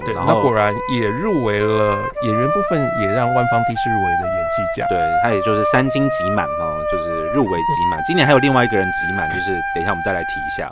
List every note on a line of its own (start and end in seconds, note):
0.00 1.58 B4
1.58 2.11 C5
2.15 2.67 D5
2.67 3.19 E5
3.19 3.72 F5
3.74 4.22 G5
4.22 4.75 E5
4.79 5.29 F5
5.29 5.82 D5
5.84 6.36 D#5
6.36 7.42 D5
7.45 7.96 A#5
7.96 10.62 G5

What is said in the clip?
对，那果然也入围了演员部分，也让万方第四入围的演技奖。对，他也就是三金集满哦，就是入围集满。今年还有另外一个人集满，就是 等一下我们再来提一下。